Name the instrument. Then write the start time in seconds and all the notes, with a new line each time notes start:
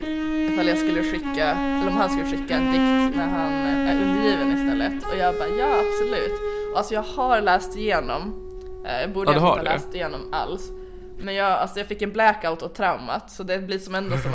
viola
0.02 D#4
1.22 C#4
2.49 C4
3.12 C#4
5.02 G#4
6.87 F#4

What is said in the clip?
ifall jag skulle skicka, eller om han skulle skicka en dikt när han eh, är undergiven istället. Och jag bara ja absolut. Och alltså jag har läst igenom, eh, jag borde Ja, inte det. ha läst igenom alls. Men jag, alltså jag fick en blackout och traumat så det blir som ändå som